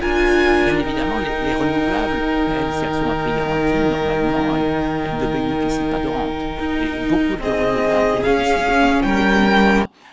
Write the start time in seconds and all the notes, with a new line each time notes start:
0.00 D4 F4 A#4 G#5
0.79 D#4 G5
0.85 D#4
2.46 D#3
6.59 D#4
7.38 C4 G#4 D#5
8.23 C#4 F5
9.02 G3 A#4 G5